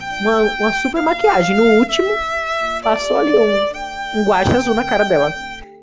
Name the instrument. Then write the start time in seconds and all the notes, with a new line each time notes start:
violin
0.00 G5
0.96 F5
1.88 E5
2.83 D5
3.73 G5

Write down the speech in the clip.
uma, uma super maquiagem, no último passou ali um um guache azul na cara dela.